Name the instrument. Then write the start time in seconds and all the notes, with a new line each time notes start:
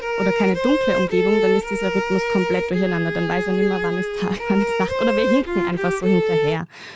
violin
0.00 A#4
0.54 C5
1.10 A4
1.63 A#4
2.73 G#4
4.38 A#4
4.88 C5
5.46 F4
5.77 G4
6.02 A4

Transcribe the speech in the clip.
oder keine dunkle Umgebung, dann ist dieser Rhythmus komplett durcheinander. Dann weiß er nicht mehr, wann ist Tag, wann ist Nacht oder wir hinken einfach so hinterher.